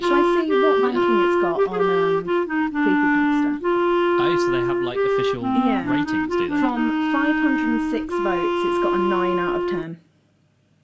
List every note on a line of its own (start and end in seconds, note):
0.00 0.45 F4
0.47 0.91 G4
0.92 1.55 F4
1.55 1.66 G4
1.71 1.78 G#4
1.78 2.23 G4
2.24 2.46 F4
2.46 2.68 D#4
2.71 3.60 D4
3.60 4.92 F4
4.92 5.37 G4
5.39 5.83 C4
5.83 6.04 D4
6.04 6.26 D#4
6.27 6.48 F4
6.48 6.70 D4
6.73 8.07 D#4
8.08 9.83 F4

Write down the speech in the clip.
Shall I see what ranking it's got on um, creepypasta? Oh, so they have like official Yeah. ratings, do they? From 506 votes, it's got a 9 out of 10.